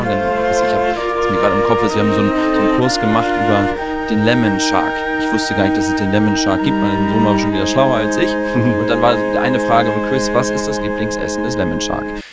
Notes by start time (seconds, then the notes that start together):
0.00 A3 F4 C5 F5
0.95 A#3 A#4 D5
1.88 C4 D#4 D#5
2.35 A4
2.81 D4 F4 A#4 F5
3.76 D#4 G5
6.56 G3 A#5
7.51 G#3 C5 G#5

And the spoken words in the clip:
Und dann, was ich habe, was mir gerade im Kopf ist, wir haben so einen so einen Kurs gemacht über den Lemon Shark. Ich wusste gar nicht, dass es den Lemon Shark gibt. Mein Sohn war schon wieder schlauer als ich. und dann war eine Frage im Quiz, was ist das Lieblingsessen des Lemon Shark?